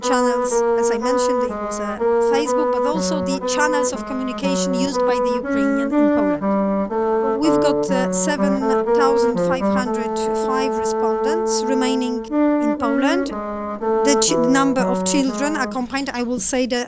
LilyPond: \new Staff \with { instrumentName = "bassoon" } { \time 4/4 \tempo 4 = 122 b4 ais4 b4 gis4 | ais4 b4 fis4 b4 | gis4 fis4 b4 cis'4 | d'4 g4 a4 d4 |
fis4 g8 a8 ais4 f8 g8 | a1~ | a4 d'4 cis'4 gis4 | a4 e4 fis4 gis4 | }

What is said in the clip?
channels, as I mentioned, it was a Facebook, but also the channels of communication used by the Ukrainian in Poland. We've got uh, 7,505 respondents remaining in Poland, the ch- number of children accompanied. I will say that,